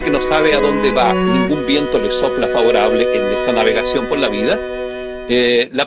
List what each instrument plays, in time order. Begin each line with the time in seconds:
0.00 cello B3, viola D#4, violin F#4 B4
0.26 cello A#3
0.49 cello G#3, violin G#4
0.75 violin B4
0.99 cello F#3, viola F#4, violin C#5
1.25 violin A#4
1.50 cello B3, violin B4 D#5